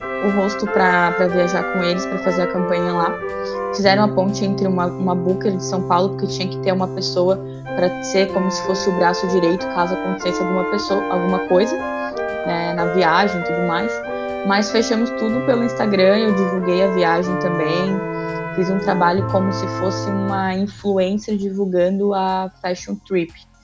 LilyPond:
<<
  \new Staff \with { instrumentName = "trumpet" } { \time 4/4 \tempo 4 = 94 e''4 f''4 g''8 f''8 e''4 | d''2 c''2~ | c''1 | g''4 a''2 g''4 |
f''4 g''4 gis''4 g''4 | f''2 g''4 e''4~ | e''4 d''4 c''4 d''4 | b'2 a'2 | }
  \new Staff \with { instrumentName = "horn" } { \time 4/4 c''2 d''4. c''8~ | c''4 b'4 g'2~ | g'1 | c''2.~ c''8 ais'8 |
a'4 ais'4 c''8 d''8 dis''4~ | dis''4 d''2~ d''8 c''8~ | c''4 b'4 a'2~ | a'4 gis'4 e'2 | }
  \new Staff \with { instrumentName = "trombone" } { \time 4/4 g'4 a'4 g'4. a'16 ais'16 | a'4 g'8 f'8 e'2~ | e'1~ | e'4 f'2 e'4 |
f'2 dis'8 f'8 g'8 dis'8 | c''4 ais'4 g'2~ | g'4. f'8 e'4 f'4 | e'4. d'8 c'2 | }
  \new Staff \with { instrumentName = "tuba" } { \time 4/4 c'4 a4 b4 c'4 | f4 g4 c2~ | c1 | c'4 f8 g8 a8 ais8 c'8 d'8 |
dis'4 d'4 c'4 ais4 | a4 ais4 b4 c'4 | c4 g4 a4 d4 | e2 a,2 | }
>>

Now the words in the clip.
o rosto para viajar com eles, para fazer a campanha lá. fizeram a ponte entre uma, uma Booker de São Paulo, porque tinha que ter uma pessoa para ser como se fosse o braço direito caso acontecesse alguma pessoa, alguma coisa né, na viagem e tudo mais. Mas fechamos tudo pelo Instagram, eu divulguei a viagem também. Fiz um trabalho como se fosse uma influencer divulgando a Fashion Trip